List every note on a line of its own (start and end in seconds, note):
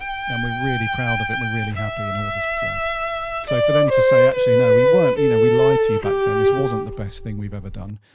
0.00 1.71 G5
1.75 3.46 E5
3.47 3.89 D5
3.89 4.32 C5
4.32 5.15 B4
5.15 6.01 A4
6.03 6.88 G4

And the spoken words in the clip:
And we're really proud of it. We're really happy and all this jazz. So for them to say, actually, no, we weren't, you know, we lied to you back then. This wasn't the best thing we've ever done.